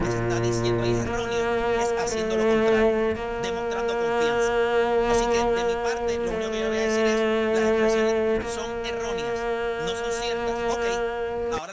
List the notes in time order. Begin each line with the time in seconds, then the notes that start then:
0.00 A#2
1.05 A#3
2.10 A3
3.15 A#3
6.30 A3
8.41 A#3